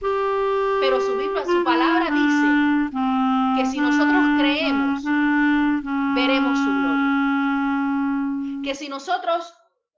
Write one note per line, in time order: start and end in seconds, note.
0.01 1.45 G4
1.45 1.63 F4
1.63 2.05 E4
2.06 2.90 D4
2.91 3.74 C4
3.74 4.57 D4
4.58 4.99 C#4
5.02 5.82 D4
5.82 8.74 C#4